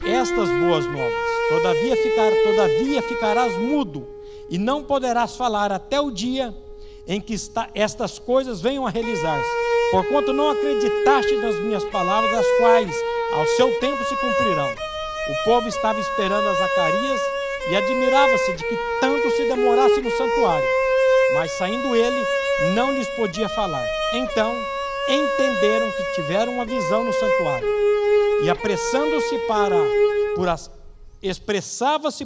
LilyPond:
\new Staff \with { instrumentName = "violin" } { \time 4/4 \tempo 4 = 63 f'4 ais'4 a'4 ais'4 | gis'1~ | gis'4. ais'4 gis'4.~ | gis'8 cis''8 b'8 ais'4 cis''4 dis''8~ |
dis''8 cis''2 c''4 ais'8~ | ais'8 gis'8 ais'8 c''4 cis''4.~ | cis''8 dis''4 cis''2~ cis''8 | c''4 gis'4 ais'4 gis'4 | }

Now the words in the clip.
estas boas novas. Todavia, ficar, todavia ficarás mudo e não poderás falar até o dia em que estas coisas venham a realizar-se, porquanto não acreditaste nas minhas palavras, as quais ao seu tempo se cumprirão. O povo estava esperando a Zacarias e admirava-se de que tanto se demorasse no santuário. Mas saindo ele, não lhes podia falar. Então, entenderam que tiveram uma visão no santuário. E apressando-se para, por as, expressava-se